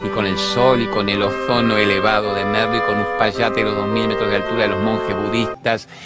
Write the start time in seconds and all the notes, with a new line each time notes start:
0.00 G3 G4 B4 D5
1.08 C4 C5 D#5
2.20 B3 G#4 D5 F5
3.32 C4 G4 C5 D#5
3.88 A#3
4.42 A3 F#4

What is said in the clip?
y con el sol y con el ozono elevado de Merlo y con Uspallate los dos mil metros de altura de los monjes budistas